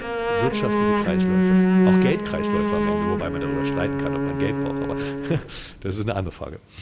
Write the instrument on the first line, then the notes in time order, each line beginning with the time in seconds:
cello
0.00 A#3
0.51 G#3
1.06 F#3
2.12 G#3
3.21 C#3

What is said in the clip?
wirtschaftliche Kreisläufe. Auch Geldkreisläufe am Ende, wobei man darüber streiten kann, ob man Geld braucht, aber das ist eine andere Frage.